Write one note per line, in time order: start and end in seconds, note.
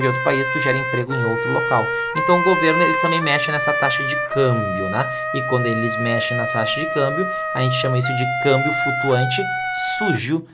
0.00 1.06 C5
1.09 2.14 A#4
2.14 3.20 C5
3.20 4.28 D5
4.29 8.03 D#5
8.03 9.10 F5
9.11 10.18 F#5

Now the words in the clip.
de outro país, tu gera emprego em outro local. Então o governo, ele também mexe nessa taxa de câmbio, né? E quando eles mexem na taxa de câmbio, a gente chama isso de câmbio flutuante sujo,